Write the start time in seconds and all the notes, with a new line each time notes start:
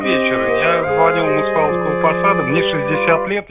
0.00 C4 G4 C5 D#5
0.44 A#3
0.82 G#3 G#4 F5
1.24 G3 D#5
1.67 F3 D5
2.47 G3 G4 B4
2.91 F4